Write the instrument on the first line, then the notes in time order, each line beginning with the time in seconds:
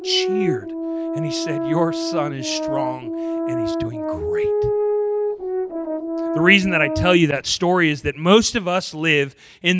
horn
0.00 F#4
0.61 E4
2.36 D#4
3.01 E4
3.91 D#4
4.17 G#4
5.39 F#4
5.70 E4
5.85 D#4
5.99 E4
6.59 D#4